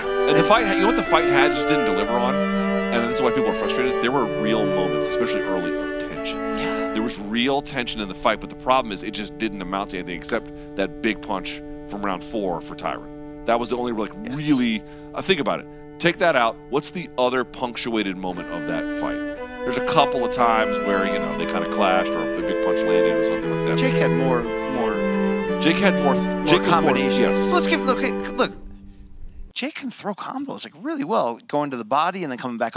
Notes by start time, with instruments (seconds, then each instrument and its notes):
0.00 cello B3, viola G4, violin D5 G5
0.55 cello C#4, viola E4, violin E5
1.05 cello D4, viola F4, violin F5
1.54 viola A4, violin D5
2.07 cello G3, viola A#4, violin E5
3.05 cello A3, viola A4, violin C#5
3.60 viola G4, violin D5
4.07 cello D3, viola F#4, violin A4
5.10 cello D4
6.12 cello A3, viola C#4, violin E5
7.12 cello D3, viola D4, violin F#5
18.35 cello D4
19.36 cello B3, violin B4
20.35 cello G#3, viola B3, violin E5
21.39 viola E4, violin D5
22.40 cello A3, violin A4 C5
23.40 cello E3, violin G#4 B4
24.42 cello A3, violin A4 C5
24.92 cello G3
25.46 cello F#3, viola D4, violin D5
26.44 cello G3, violin G4 B4